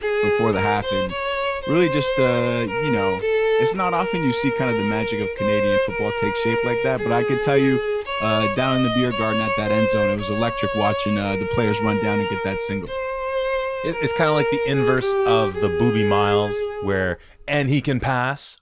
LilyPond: \new Staff \with { instrumentName = "violin" } { \time 4/4 \tempo 4 = 112 gis'4 ais'8 c''8 cis''4 c''4~ | c''4 ais'4 a'4 ais'4~ | ais'2 c''4 ais'4~ | ais'4 gis'2 cis''4 |
dis''4 cis''4 c''4 cis''4~ | cis''4 ais'2. | c''2 ais'4. gis'8 | g'4 gis'2. | }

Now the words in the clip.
before the half, and really just uh you know it's not often you see kind of the magic of Canadian football take shape like that. But I could tell you, uh, down in the beer garden at that end zone, it was electric watching uh, the players run down and get that single. It's kind of like the inverse of the booby Miles, where and he can pass,